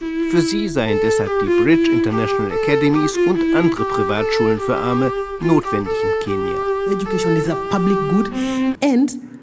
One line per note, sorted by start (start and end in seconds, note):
0.01 0.84 E4
0.85 1.26 A4
1.26 1.46 G4
1.46 1.67 F4
1.67 2.09 E4
2.11 2.50 G4
2.50 2.92 A4
2.94 3.14 G4
3.14 3.34 F4
3.34 3.76 E4
3.76 4.16 G4
4.16 4.57 A4
4.57 5.40 G4
5.41 5.62 F4
5.64 5.84 G4
5.85 6.27 A4
6.27 7.05 G4
7.05 7.47 A4
7.50 8.31 G4
8.31 8.73 C4